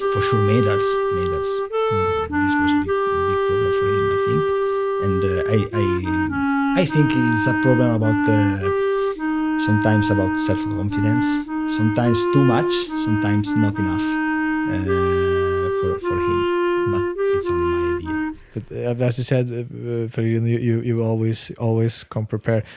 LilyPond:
\new Staff \with { instrumentName = "clarinet" } { \time 4/4 \tempo 4 = 105 g'2. a'4 | d'4 g'2.~ | g'2 f'8 dis'8 cis'4 | dis'2 d'4 g'4 |
dis'2. d'4 | dis'4 f'4. dis'4 d'8 | dis'2 g'2 | f'2 g'8 f'4 dis'8 | }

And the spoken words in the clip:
For sure, medals, medals. And this was a big big problem for him, I think. And uh, I I I think it's a problem about uh, sometimes about self confidence, sometimes too much, sometimes not enough uh, for for him. But it's only my idea. But uh, as you said, uh, uh, you, you always always come prepared.